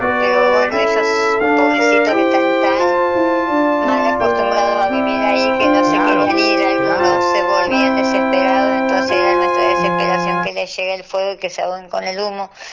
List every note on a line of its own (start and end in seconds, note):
0.00 0.70 B3
0.00 0.71 F#4
0.00 0.69 B4
0.00 0.70 D5
0.69 1.41 C#4
0.69 1.41 E4
0.69 1.74 A4
0.69 1.40 E5
1.40 2.10 D4
1.40 1.78 D4
1.40 2.07 F5
1.75 2.11 A#4
1.75 2.09 D5
2.07 2.78 E4
2.07 2.78 G4
2.07 3.47 C5
2.07 2.77 G5
2.78 4.87 F4
2.78 3.13 F4
2.78 4.18 A5
3.15 3.49 E4
3.47 3.83 D4
3.47 5.21 D5
3.83 4.18 C4
4.19 4.89 A#3
4.19 6.98 G5
4.89 5.58 C4
4.89 5.58 E4
5.24 5.93 C5
5.58 6.27 D4
5.58 6.28 F4
5.94 6.29 B4
6.27 6.97 E4
6.27 6.98 G4
6.27 10.47 C5
6.98 7.67 F4
6.98 7.68 F4
6.98 7.68 A5
7.68 9.08 C4
7.68 9.07 E4
7.68 9.07 G5
9.07 10.47 F4
9.07 9.76 F4
9.07 10.47 G#5
9.76 10.46 F3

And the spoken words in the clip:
pero bueno, ellos pobrecitos están tan mal acostumbrados a vivir ahí que no se querían ir, algunos se volvían desesperados, entonces era nuestra desesperación que les llegue el fuego y que se ahoguen con el humo.